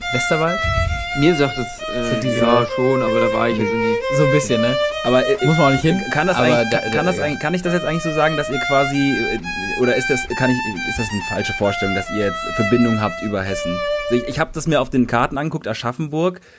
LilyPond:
\new Staff \with { instrumentName = "violin" } { \time 4/4 \tempo 4 = 134 f''4 e''4 f''2 | dis''4 d''4 c''2 | ais'4 c''4 d''4 dis''4 | f''4 g''2.~ |
g''4 dis''2 f''4 | g''4 gis''4 g''4 a''4 | g''8 a''16 ais''16 a''8 g''8 f''4 e''4~ | e''2 d''2 | }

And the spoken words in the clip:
Westerwald? Mir sagt es, äh, diese- ja schon, aber da war ich also nie. So ein bisschen, ne? aber äh, Muss man auch nicht hin, Kann das, eigentlich, da- kann, da- kann, das ja. eigentlich, kann ich das jetzt eigentlich so sagen, dass ihr quasi äh, oder ist das kann ich ist das eine falsche Vorstellung, dass ihr jetzt Verbindung habt über Hessen? Ich ich habe das mir auf den Karten angeguckt, Aschaffenburg